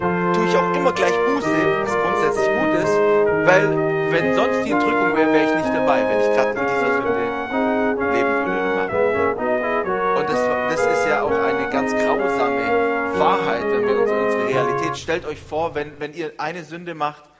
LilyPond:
<<
  \new Staff \with { instrumentName = "trumpet" } { \time 4/4 \tempo 4 = 128 c''2 d''4 dis''4 | d''4 dis''4 c''4 ais'4 | dis''2 f''4 g''4 | gis''2 f''4 fis''4~ |
fis''4 f''4 fis''4 e''4 | dis''4 cis''4 dis''4 f''4 | fis''4 dis''4 f''2 | fis''4 dis''8 cis''8 dis''4 cis''4 | }
  \new Staff \with { instrumentName = "horn" } { \time 4/4 a'2 ais'2~ | ais'2 gis'4. g'8~ | g'4 c''4 ais'2 | c''2 gis'4 ais'4 |
gis'2 ais'4 gis'4 | fis'8 gis'8 ais'4 b'2 | ais'4 gis'2 ais'4~ | ais'4 gis'2. | }
  \new Staff \with { instrumentName = "trombone" } { \time 4/4 f'2. g'4 | f'4 dis'2.~ | dis'4 gis'4 f'4 dis'4~ | dis'2 cis'2 |
dis'4 cis'2 b8 cis'8 | dis'8 e'8 fis'2 gis'4 | cis'4 dis'4 cis'2~ | cis'4. c'16 ais16 c'4 f'4 | }
  \new Staff \with { instrumentName = "tuba" } { \time 4/4 f2 ais4 dis8 g8 | ais8 gis8 g8 dis8 gis4 dis4~ | dis4 c'4 d'4 dis'4 | c'4 gis4 cis'8 b8 ais4 |
c'4 cis'4 fis4 gis8 ais8 | b4 fis4 b4 ais8 gis8 | ais4 c'4 cis'4 ais4 | fis4 gis2 cis4 | }
>>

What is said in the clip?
tue ich auch immer gleich Buße, was grundsätzlich gut ist, weil wenn sonst die Entrückung wäre, wäre ich nicht dabei, wenn ich gerade in dieser Sünde leben würde oder machen würde. Und das, das ist ja auch eine ganz grausame Wahrheit, wenn wir uns unsere Realität, stellt euch vor, wenn, wenn ihr eine Sünde macht,